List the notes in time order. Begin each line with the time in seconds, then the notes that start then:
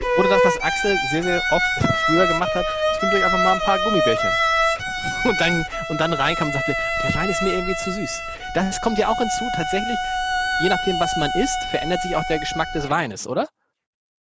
0.02 B4
0.59 G5
1.22 F#5
1.81 E5
2.42 D#5
2.99 E5
3.58 D#5
4.18 E5
4.79 F#5
5.71 E5
8.39 F#5